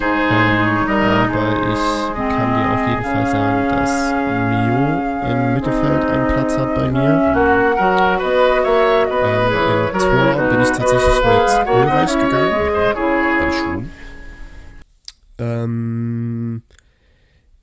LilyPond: <<
  \new Staff \with { instrumentName = "flute" } { \time 4/4 \tempo 4 = 139 c''4. cis''8 dis''4 c''4~ | c''4 dis''2 f''4~ | f''1~ | f''4 dis''2. |
e''4 fis''2 dis''4 | e''4 dis''4 cis''2 | b'4 dis''4 f''4 fis''4 | e''8 dis''4. cis''2 | }
  \new Staff \with { instrumentName = "oboe" } { \time 4/4 gis'2 ais'4 gis'4~ | gis'1~ | gis'1~ | gis'1~ |
gis'4 fis'4 ais'4 b'4 | cis''4 b'2 ais'4 | fis'4 b'2 cis''8 dis''8 | cis''4. c''8 gis'2 | }
  \new Staff \with { instrumentName = "clarinet" } { \time 4/4 dis'1~ | dis'4 c'2 cis'4~ | cis'1~ | cis'4 dis'2. |
cis'2 fis'2~ | fis'2 gis'4 fis'8 e'8 | dis'4 fis'4 gis'4 fis'8 dis'8 | e'8 fis'8 gis'4 e'2 | }
  \new Staff \with { instrumentName = "bassoon" } { \time 4/4 gis,4 gis4 g4 gis4~ | gis2. cis4~ | cis1 | cis'4 c'2. |
cis'4 ais4 fis4 b4 | ais4 b4 e4 fis4 | b,4 b4 ais8 gis8 ais8 c'8 | cis'4 gis4 cis2 | }
>>